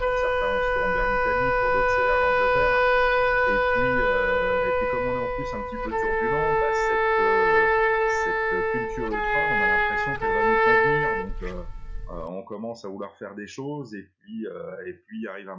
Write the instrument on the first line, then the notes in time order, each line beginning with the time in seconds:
oboe
0.00 B4
5.91 A4
9.11 G#4
10.20 A4